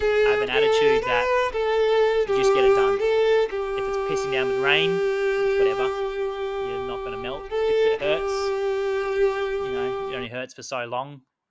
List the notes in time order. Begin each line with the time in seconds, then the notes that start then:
0.00 G#4
0.53 A4
1.01 B4
1.52 A4
2.26 G4
2.99 A4
3.50 G4
7.49 A4
8.02 G4